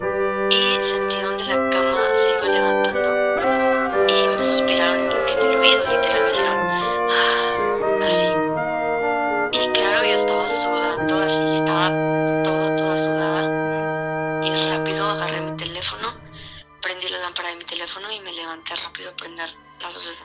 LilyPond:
<<
  \new Staff \with { instrumentName = "trumpet" } { \time 4/4 \tempo 4 = 123 d''2. e''4 | fis''4 g''4 fis''4 e''4 | d''4 e''2 f''4 | g''4 a''4 d''2 |
dis''4. f''2 dis''8~ | dis''8 f''2 g''4.~ | g''1~ | g''1 | }
  \new Staff \with { instrumentName = "horn" } { \time 4/4 b'2. c''4~ | c''4 b'4 d''4 c''4 | b'4 c''2.~ | c''2 ais'2~ |
ais'2. gis'8 fis'8~ | fis'8 b'4 ais'2~ ais'8~ | ais'1~ | ais'1 | }
  \new Staff \with { instrumentName = "trombone" } { \time 4/4 g'1 | a'4 d'4 g'2~ | g'2. c'4 | e'4 f'2. |
dis'2~ dis'8 d'4 dis'8~ | dis'4. d'4 dis'4.~ | dis'1~ | dis'1 | }
  \new Staff \with { instrumentName = "tuba" } { \time 4/4 g2. c'4 | a4 g4 b4 c'4 | g4 c'4. ais8 a4 | ais8 a8 g8 f8 ais4. gis8 |
g8 f8 dis8 ais2 b8 | ais8 gis4 ais4 dis4.~ | dis1~ | dis1 | }
>>